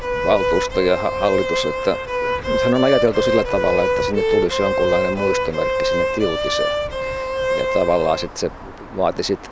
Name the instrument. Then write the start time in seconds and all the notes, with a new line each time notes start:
violin
0.00 B4
0.70 C5
2.06 B4
2.43 C5
2.74 D5
3.13 C5
3.44 B4
4.13 A4
4.48 C5
5.15 B4
5.53 C5
6.20 D5
6.90 C5